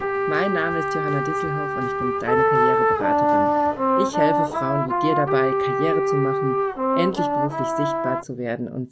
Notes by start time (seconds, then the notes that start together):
0.00 G4
2.26 A4
3.00 D4
3.75 C4
4.12 D4
4.52 E4
4.89 F4
5.27 G4
6.75 C4
7.15 D4
7.50 E4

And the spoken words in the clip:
Mein Name ist Johanna Disselhoff und ich bin deine Karriereberaterin. Ich helfe Frauen wie dir dabei, Karriere zu machen, endlich beruflich sichtbar zu werden und